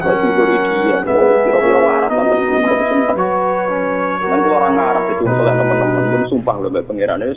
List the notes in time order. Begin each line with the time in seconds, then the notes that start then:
0.00 F#3 C#4 A#4 F#5
1.04 G#3 B3 G#4 E5
1.60 A#3 C#4
2.08 B3 D#4 F#4 D#5
2.64 E4 B4
3.14 F#3 F#4 C#5
3.68 C#4
4.20 F#4 A#4
4.74 E4
5.24 B2 D#4 F#4 B4